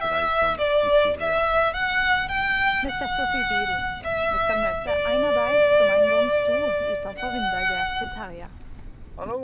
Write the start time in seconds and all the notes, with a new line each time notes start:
0.00 E5
0.58 D5
1.19 E5
1.73 F#5
2.28 G5
2.88 F#5
4.04 E5
4.86 D5
7.15 F#5